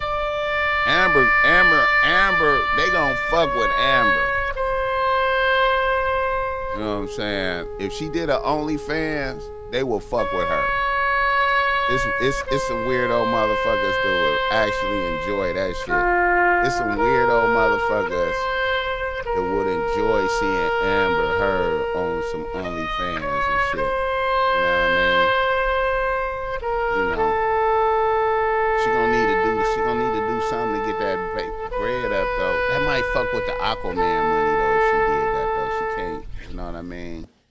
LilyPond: \new Staff \with { instrumentName = "oboe" } { \time 4/4 \tempo 4 = 53 d''2. cis''4 | c''2 gis'2~ | gis'4 cis''2 c''4~ | c''2 f'4 ais'4 |
c''4 ais'2. | dis''8 cis''8 c''2~ c''8 ais'8 | a'1 | b'2 a'2 | }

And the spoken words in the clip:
Amber, Amber, Amber. They gonna fuck with Amber. You know what I'm saying? If she did a OnlyFans, they will fuck with her. It's it's it's some weirdo motherfuckers that will actually enjoy that shit. It's some weirdo motherfuckers that would enjoy seeing Amber Heard on some OnlyFans and shit. You know what I mean? You know, she gonna need to do. She gonna need to do something to get that ba- bread up though. That might fuck with the Aquaman money though if she did that though. She can't. You know what I mean?